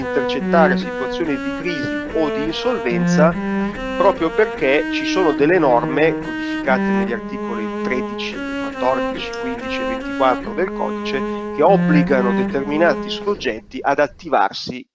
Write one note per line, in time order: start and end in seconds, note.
0.01 0.39 B3
0.39 0.81 F#3
0.83 1.24 B3
1.27 1.64 C#4
1.64 2.06 D4
2.11 2.49 A3
2.49 2.90 A#3
2.90 3.32 F3
3.33 3.75 G3
3.76 4.16 C4
4.16 4.58 A#3
4.60 5.40 D#4
5.40 6.23 D#3
6.23 6.65 D#4
6.67 7.07 G3
7.07 8.32 G#3
8.34 8.73 C#4
8.73 9.15 C4
9.17 9.59 A#3
9.59 10.01 C4
10.01 10.42 C#4
10.44 11.67 G#3
11.67 12.07 F3
12.07 12.49 G3
12.51 13.34 G#3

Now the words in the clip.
intercettare situazioni di crisi o di insolvenza proprio perché ci sono delle norme codificate negli articoli 13, 14, 15 e 24 del codice che obbligano determinati soggetti ad attivarsi